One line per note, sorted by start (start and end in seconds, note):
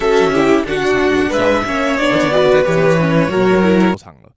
0.00 0.63 C#4
0.00 0.34 F#4
0.00 0.30 A4
0.00 0.64 E5
0.31 0.66 E4
0.31 0.64 G4
0.63 1.29 D4
0.63 1.66 D4
0.63 1.29 F#4
0.63 1.32 F#5
1.29 1.64 G#3
1.29 1.62 B4
1.29 1.97 E5
1.65 1.98 A#3
1.65 1.99 C#4
1.65 2.33 C#5
1.97 2.65 B3
1.97 2.31 D4
1.97 2.63 D5
2.31 2.64 F#4
2.31 3.30 B4
2.64 3.29 E3
2.64 2.97 G4
2.64 3.94 C#5
3.00 3.28 C#4
3.28 3.94 F#3
3.28 3.61 F#4
3.28 3.94 A#4
3.62 3.94 E4